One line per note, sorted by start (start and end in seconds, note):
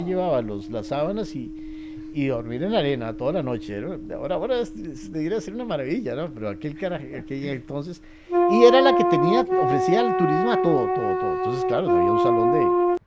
0.00 8.24 D#4
8.26 9.44 F4
9.44 11.79 F#4
11.81 12.97 F4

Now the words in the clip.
llevaba los, las sábanas y, y dormir en la arena toda la noche. era- Ahora, ahora es- es- debería ser una maravilla, ¿no? Pero aquel cara, aquel entonces, y era la que tenía, ofrecía el turismo a todo, todo, todo. Entonces, claro, había un salón de,